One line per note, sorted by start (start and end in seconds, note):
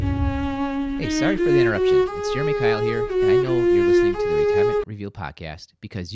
0.01 1.02 C#4
1.02 1.36 D#4
1.37 1.71 F4
1.74 2.06 F#4
2.06 3.09 G#4
3.09 3.44 F#4
3.47 4.13 F4
4.13 4.82 G#4